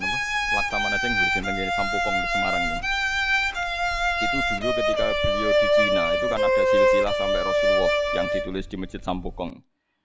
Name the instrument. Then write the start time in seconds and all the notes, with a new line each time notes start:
violin
0.00 G#5
0.70 G5
1.43 F5
2.81 G5
3.54 F5
4.60 D#5
4.96 D5
6.35 C5
7.07 D5